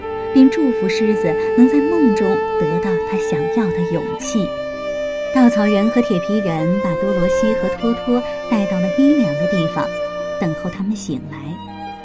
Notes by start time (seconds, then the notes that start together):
0.00 A4
4.22 D5
6.57 C5
7.79 D5